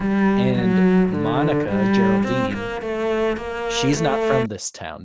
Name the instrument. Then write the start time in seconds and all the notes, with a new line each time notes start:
cello
0.00 G3
0.56 F#3
1.12 D3
1.68 G3
2.23 C4
2.53 A#3
2.81 A3
3.36 A#3
3.95 A3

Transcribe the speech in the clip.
And Monica Geraldine, she's not from this town.